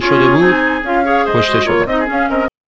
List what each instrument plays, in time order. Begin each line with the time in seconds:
0.00 bassoon C#4, clarinet F4, oboe G#4, flute C#5
0.39 bassoon C4, clarinet D#4, flute G#5
0.83 bassoon C#4, clarinet F4, flute F5
1.04 clarinet G#4, oboe C#5
1.25 bassoon G#3, oboe C5, flute D#5
1.48 clarinet F#4
1.64 bassoon A#3, clarinet F4, oboe C#5, flute C#5
1.86 bassoon C4, clarinet D#4, flute D#5, oboe D#5
1.99 oboe G#4
2.05 clarinet C#4, bassoon C#4, flute F5
2.29 bassoon C4, oboe A#4, flute D#5